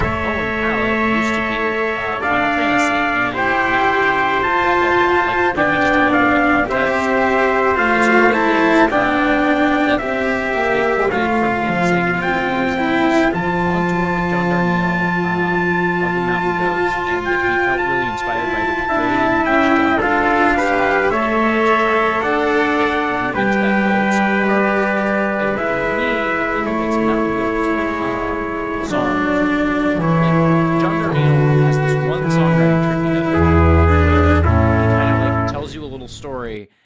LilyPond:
<<
  \new Staff \with { instrumentName = "trumpet" } { \time 4/4 \tempo 4 = 54 e''2 f''4 g''4 | a''4 g''8 f''8 e''4 f''8 a''8 | g''4 e''4 f''4 g''4 | a''2.~ a''8 g''8 |
a''4. g''8 f''4 e''4 | fis''4 g''4 d''4 e''4 | cis''2 d''4 cis''4 | b'2. a'4 | }
  \new Staff \with { instrumentName = "trumpet" } { \time 4/4 cis''2 d''4 c''4~ | c''4 d''4 c''2 | d''4 c''2.~ | c''1~ |
c''4 e''4 a'8 b'8 cis''4 | d''4 b'2. | a'1~ | a'2 gis'4 e'4 | }
  \new Staff \with { instrumentName = "cello" } { \time 4/4 a'2. g'4 | f'4 d'4 g'4 f'8 e'8 | d'4 g'4 f'4. e'8 | f'1~ |
f'4 e'4 f'8 g'8 a'4~ | a'4 g'2 e'4~ | e'2 d'4 e'4 | fis'4 e'4. d'8 cis'4 | }
  \new Staff \with { instrumentName = "double bass" } { \time 4/4 a2 d'4 e'4 | f'4 b4 c'4 a4 | b4 c'8 ais8 a8 f8 c'4 | f2. f'4~ |
f'8 e'8 d'8 cis'8 d'4 a4 | d'4 g2 gis4 | a4 gis4 fis4 e4 | d4 e4 e,4 a,4 | }
>>